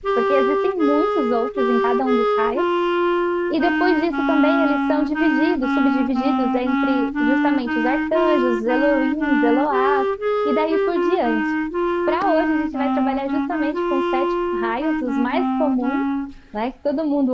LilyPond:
\new Staff \with { instrumentName = "clarinet" } { \time 4/4 \tempo 4 = 118 g'4. gis'4. g'4 | gis'4 f'2 dis'4 | cis'2 dis'4 cis'4 | c'4 cis'4 d'4 dis'4 |
f'4 dis'4 d'4 g'4 | gis'4 g'8 f'8 dis'4 f'4 | dis'4 c'4 cis'8 dis'8 f'4~ | f'4 dis'8 cis'8 c'4 cis'4 | }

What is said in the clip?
porque existem muitos outros em cada um dos raios. E depois disso também eles são divididos, subdivididos entre justamente os arcanjos, os Elohim, os Eloás, e daí por diante. Para hoje a gente vai trabalhar justamente com sete raios, os mais comuns, né, que todo mundo